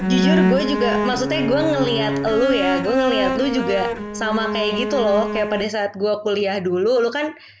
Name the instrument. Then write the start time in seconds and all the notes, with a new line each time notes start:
cello
0.00 F#3
0.56 G#3
1.14 C#3
2.29 C#4
2.84 C4
3.39 A#3
3.96 G#3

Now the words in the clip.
Jujur gue juga maksudnya gue ngelihat lu ya gue ngelihat lu juga sama kayak gitu loh. Kayak pada saat gue kuliah dulu lu kan